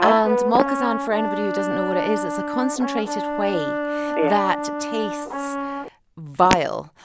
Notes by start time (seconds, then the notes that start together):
0.01 E4
0.24 B3
0.56 C#4
1.11 D4
2.80 C#4
3.06 D4
5.31 C#4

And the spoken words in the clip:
And Molkosan, for anybody who doesn't know what it is, it's a concentrated whey yeah. that tastes vile.